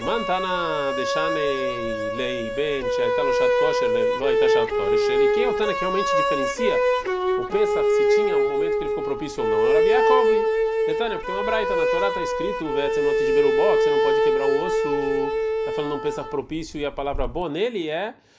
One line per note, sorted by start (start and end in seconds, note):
0.00 2.81 C#5
2.81 4.21 B4
4.21 4.68 A4
4.69 5.62 G#4
5.62 6.56 C#5
6.57 7.04 B4
7.06 7.50 F#4
7.50 9.36 G#4
9.36 11.22 A4
11.22 12.63 B4
12.63 16.38 A4